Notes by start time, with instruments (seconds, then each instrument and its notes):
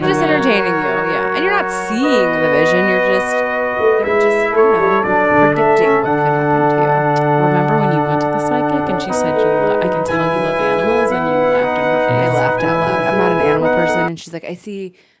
0.00 tuba F#3, trombone F#4, horn A#4, trumpet C#5
2.00 tuba B3, horn B4, trumpet D#5
3.78 tuba A3
4.03 tuba G#3, trombone E4, trumpet E5
4.51 tuba A3, horn A4, trumpet C#5
4.78 tuba G3
5.03 tuba F#3, trombone D4, trumpet D5
5.31 tuba D3
5.54 tuba A3, trumpet E5
5.81 trombone C#4
6.03 tuba D3, trombone D4, trumpet F#5
8.06 tuba D4
8.86 tuba C#4
9.07 tuba B3, trombone D#4, horn B4
9.33 tuba A3
9.58 tuba G#3
9.81 tuba F#3
10.07 tuba E3, trombone E4, trumpet G#5
10.33 tuba F#3
10.57 tuba G#3
10.84 tuba A3
11.08 tuba B3, trumpet F#5
11.62 trombone D#4
12.08 tuba B2
12.57 tuba E3, trumpet G#5
12.64 trombone E4
12.86 tuba F#3
13.10 tuba G#3
13.39 tuba A3
13.58 tuba B3, trombone D#4, trumpet F#5
13.86 horn A4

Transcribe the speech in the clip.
they're just entertaining you yeah and you're not seeing the vision you're just they're just you know predicting what could happen to you. Remember when you went to the psychic and she said you love I can tell you love animals and you laughed in her face? I laughed out loud. I'm not an animal person. And she's like, I see